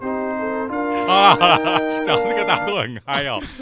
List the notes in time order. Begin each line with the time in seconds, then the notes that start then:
0.00 C4 D#4 G4 C5
0.39 A4
0.67 D4 F4 A#4 F5
1.36 D#4 G5
2.04 A#3 D4 F5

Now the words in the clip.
好啦好啦，讲这个大家都很嗨哦。